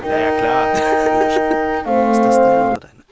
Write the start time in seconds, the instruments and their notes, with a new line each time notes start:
0.00 horn D#4 A#4, double bass D#4, flute G5
1.84 double bass A3, horn C4 C5, flute F5